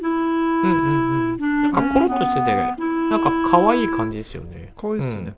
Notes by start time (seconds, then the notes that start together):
0.00 E4
1.38 D4
1.72 C#4
2.06 B3
2.77 E4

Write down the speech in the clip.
うんうんうん。なんかコロッとしてて、なんか可愛い感じですよね。かわいいですよね。